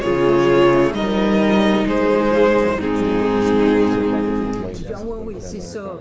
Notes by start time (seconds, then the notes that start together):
0.00 C#3 F4 G#4 C#5
0.92 G3 D#4 A#4 D#5
1.86 G#3 G#4 C5
2.75 G#2 C4 D#4
2.81 G#4